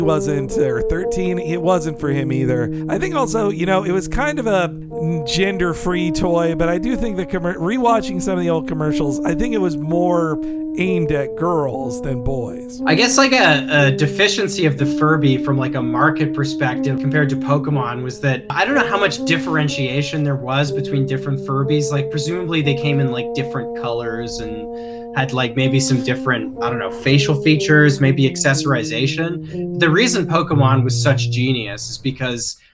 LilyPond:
\new Staff \with { instrumentName = "tuba" } { \time 4/4 \tempo 4 = 61 g8 a8 ais4 dis2~ | dis4 ais4 dis'4 cis'4 | c'4 d'4 dis'4 a4 | b4 c'4 g4 d'4 |
dis'4 c'4 gis4 ais8 c'8 | cis'4 g4 a4 ais4~ | ais2 c'4 ais8 gis8 | g8 f8 dis4 f4 ais,4 | }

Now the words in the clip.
wasn't, or 13, it wasn't for him either. I think also, you know, it was kind of a gender free toy, but I do think that com- rewatching some of the old commercials, I think it was more aimed at girls than boys. I guess like a, a, deficiency of the Furby from like a market perspective compared to Pokemon was that I don't know how much differentiation there was between different Furbies. Like presumably they came in like different colors and had like maybe some different i don't know facial features maybe accessorization the reason pokemon was such genius is because